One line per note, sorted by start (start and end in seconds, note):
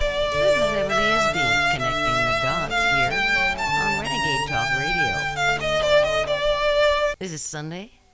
0.00 0.89 D5
0.89 1.33 E5
1.33 1.78 F5
1.78 2.68 E5
2.70 3.10 F5
3.10 3.55 G5
3.58 4.03 A5
4.04 4.47 A#5
4.47 5.35 G5
5.35 5.58 F5
5.60 5.82 D#5
5.82 6.04 D5
6.04 6.26 D#5
6.26 7.14 D5